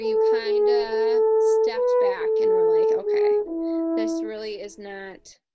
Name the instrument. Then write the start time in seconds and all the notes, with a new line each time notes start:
horn
0.00 A4
0.42 G#4
0.88 A4
1.73 B4
2.17 A4
3.02 G#4
3.46 E4